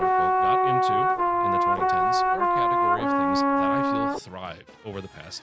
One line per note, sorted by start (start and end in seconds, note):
0.00 1.18 F#4
1.18 1.77 F4
1.79 2.38 F#4
2.38 2.98 F4
2.99 4.18 C#4